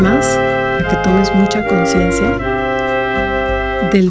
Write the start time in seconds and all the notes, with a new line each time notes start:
0.00 C4 G4 C5 E5
0.82 G#3 G#4 F5
1.62 C#4 G4 A#4
2.02 F4
2.38 C4 G4 C5 E5